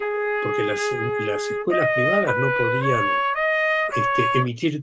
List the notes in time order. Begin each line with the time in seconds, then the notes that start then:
0.00 G#4
1.70 D#5
2.26 B4
2.81 C#5
3.34 D#5
3.91 C#5